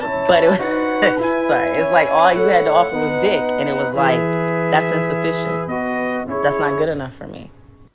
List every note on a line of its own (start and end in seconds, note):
0.00 0.59 C#4
0.00 0.58 E4
0.00 0.60 C#5
0.00 0.58 A5
0.58 1.18 D#4
0.58 1.17 F#4
0.58 1.76 B4
0.58 1.19 F#5
1.18 2.92 E4
1.18 1.74 E4
1.18 2.34 G#5
1.74 2.32 C#4
1.74 2.91 C#5
2.34 2.92 A3
2.34 3.95 F#5
2.91 3.94 B3
2.91 3.94 D#4
2.91 6.26 B4
3.94 5.67 E3
3.94 5.70 G#4
3.94 5.67 E5
5.67 6.25 B3
5.67 6.27 F#4
5.67 6.26 D#5
6.27 6.85 C#4
6.27 6.85 E4
6.27 6.88 G#4
6.27 6.87 C#5